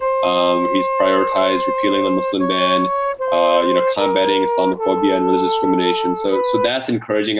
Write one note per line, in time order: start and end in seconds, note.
0.00 2.36 C5
2.37 3.16 C#5
3.18 3.96 C5
3.96 4.75 A#4
4.76 6.29 A4
6.29 6.69 B4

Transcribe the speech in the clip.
Um, he's prioritized repealing the Muslim ban, uh, you know, combating Islamophobia and religious discrimination. So, so that's encouraging.